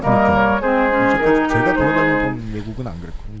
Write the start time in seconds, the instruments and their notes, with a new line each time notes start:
0.00 bassoon G3, clarinet A#3, oboe A#4, flute D#5
0.34 flute C#5
0.61 bassoon G#3, clarinet C4, oboe G#4, flute C5
0.90 clarinet C#4
1.17 bassoon D#3, clarinet D#4, flute A#4
1.48 oboe G4
1.74 bassoon G#3, oboe G#4, flute C5